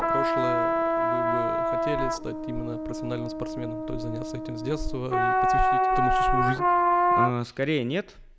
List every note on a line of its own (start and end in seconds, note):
0.00 2.18 E4
2.18 5.10 D#4
5.10 6.57 F#4
6.57 7.30 F4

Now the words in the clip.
в прошлое, вы бы хотели стать именно профессиональным спортсменом, то есть заняться этим с детства и посвятить этому всю свою жизнь? А, скорее нет,